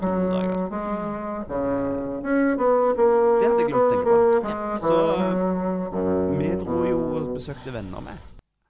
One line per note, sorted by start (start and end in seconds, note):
0.00 0.70 F#3
0.70 1.44 G#3
1.48 2.22 C#3
2.22 2.57 C#4
2.57 2.94 B3
2.96 3.70 A#3
3.71 4.04 B3
4.04 4.41 A#3
4.42 4.79 G#3
4.81 5.16 E3
5.16 5.91 F#3
5.91 6.64 F#2
6.64 7.38 B2